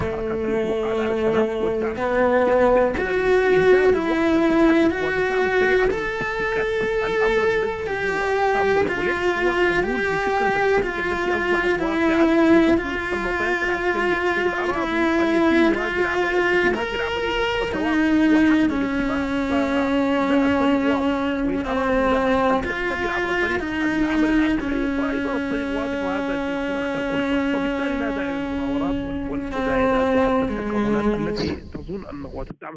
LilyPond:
\new Staff \with { instrumentName = "cello" } { \time 4/4 \tempo 4 = 61 a2 b4 fis'4 | e'4 fis'4 a'2 | g'4 f'4 g'4 f'4 | e'4 f'2 e'4 |
f'4 ais'4 dis'4 cis'4~ | cis'2 c'4 f'4 | dis'4 cis'2.~ | cis'2 c'4 gis4 | }